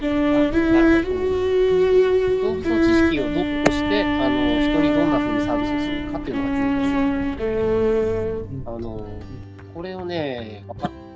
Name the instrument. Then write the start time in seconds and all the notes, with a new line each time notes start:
viola
0.00 D4
0.52 E4
1.03 F#4
2.64 E4
3.14 D4
6.32 C#4
7.38 A3